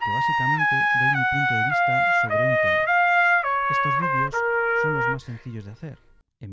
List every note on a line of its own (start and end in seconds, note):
0.00 0.58 A#5
0.58 1.14 G#5
1.14 1.70 F#5
1.70 2.28 F5
2.29 2.86 D#5
2.86 3.43 F5
3.43 4.01 C#5
4.01 4.30 C5
4.33 5.19 A#4